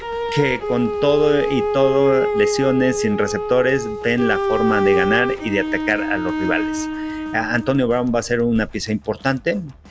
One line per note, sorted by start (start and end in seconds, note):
0.00 0.59 A#4
0.59 4.16 G#4
4.16 5.36 G4
5.38 7.78 D#4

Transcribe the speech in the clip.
que con todo y todo, lesiones, sin receptores, ven la forma de ganar y de atacar a los rivales. Antonio Brown va a ser una pieza importante